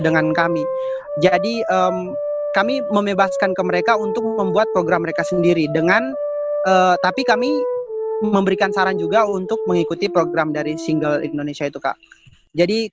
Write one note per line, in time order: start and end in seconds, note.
0.00 1.02 C5
1.04 1.53 D5
1.53 2.04 E5
2.05 3.06 D5
3.09 3.57 C#5
3.57 5.09 A4
5.09 5.60 D5
5.62 6.11 E5
6.11 6.87 D5
6.89 7.13 C#5
7.13 7.86 B4
7.86 8.37 A4
8.39 9.41 G#4
9.42 9.93 A4
9.94 10.42 F4
10.42 11.44 E4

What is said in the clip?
dengan kami. Jadi um, kami membebaskan ke mereka untuk membuat program mereka sendiri dengan uh, tapi kami memberikan saran juga untuk mengikuti program dari single Indonesia itu kak. Jadi